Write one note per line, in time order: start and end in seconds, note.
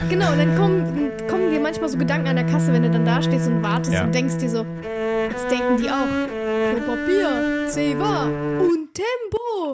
0.00 0.96 E3
0.99 1.93 A3
1.93 4.83 E3
4.83 5.31 A3
5.32 5.80 B3
5.81 6.28 C#4
6.28 6.77 A3
6.77 7.73 D4
7.73 8.70 D3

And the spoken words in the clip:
genau, und dann kommen, kommen dir manchmal so Gedanken an der Kasse, wenn du dann da stehst und wartest Ja. und denkst dir so, jetzt denken die auch, Klopapier, Zewa und Tempo.